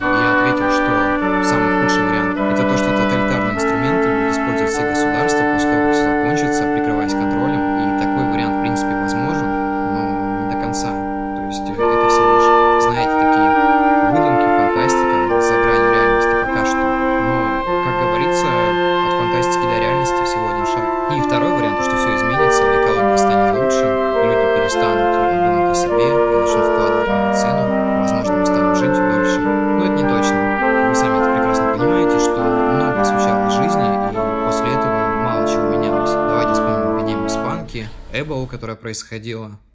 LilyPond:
<<
  \new Staff \with { instrumentName = "flute" } { \time 4/4 \tempo 4 = 51 d''2 e''2 | fis''2 g''2~ | g''2 a''4 g''4 | f''8 ais''8 g''2 a''4~ |
a''2. g''8 f''8 | e''4 f''4 d''4 dis''4 | d''8 c''8 ais'4 c''4 f'4 | g'4 a'4 f'4 e'4 | }
  \new Staff \with { instrumentName = "oboe" } { \time 4/4 fis'8 g'8 a'4 b'4 a'4~ | a'2 ais'2~ | ais'2 d''4 ais'4 | a'4 d''4 c''2~ |
c''2 d''2 | c''2 ais'2 | a'4. g'4 f'16 e'16 d'4~ | d'4 e'4. d'4 cis'8 | }
  \new Staff \with { instrumentName = "clarinet" } { \time 4/4 d'2. cis'4 | d'1~ | d'2 f'4 dis'4 | f'2 e'4 f'4~ |
f'2. g'4~ | g'4 f'2 ais8 c'8 | d'2 c'4 d'8 c'8 | ais4 a2. | }
  \new Staff \with { instrumentName = "bassoon" } { \time 4/4 b4 fis4 g4 a4 | d2 g2~ | g2 ais4 dis'8 d'8~ | d'8 c'8 ais4 c'4 f4~ |
f4 f'8 e'8 d'8 c'8 ais8 g8 | c'8 ais8 a8 f8 ais8 a8 g4 | fis4 g4 a4 ais8 a8 | g4 cis4 d4 a,4 | }
>>